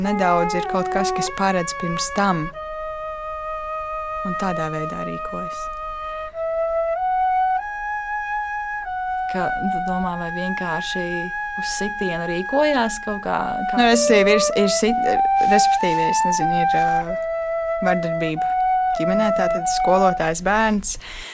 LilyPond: \new Staff \with { instrumentName = "flute" } { \time 4/4 \tempo 4 = 95 gis'4 fis'4 cis''2 | dis''1~ | dis''2 e''4 fis''4 | gis''2 fis''2 |
gis''1~ | gis''4 fis''4 d''4 e''8 fis''8 | g''4 a''4 g''4 e''4~ | e''4 fis''4 e''4 fis''4 | }